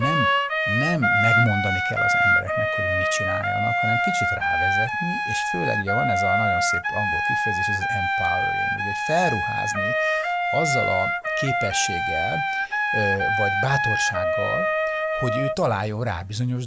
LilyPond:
\new Staff \with { instrumentName = "trumpet" } { \time 4/4 \tempo 4 = 123 cis''4 dis''4 f''4 fis''4 | f''4 dis''2 f''4~ | f''4 g''4 gis''2 | f''2 gis''2 |
g''2 gis''2 | dis''4 f''2 dis''8 f''8 | g''2 gis''4 g''4 | gis''4 dis''2. | }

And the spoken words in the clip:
nem, nem megmondani kell az embereknek, hogy mit csináljanak, hanem kicsit rávezetni, és főleg ugye van ez a nagyon szép angol kifejezés, ez az empowering, ugye, hogy felruházni azzal a képességgel, vagy bátorsággal, hogy ő találjon rá bizonyos